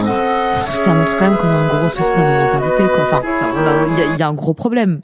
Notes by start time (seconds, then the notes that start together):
0.00 C4 A4 D#5 F#5
0.64 C#4 C#5 E5
0.72 G#4
1.27 G#3 B4
1.92 F#4 C#5 F#5
1.98 A#3
2.58 B3 B4 D#5
3.21 E4 G#4 C#5
3.53 A#3 G4
3.87 G#3 G#4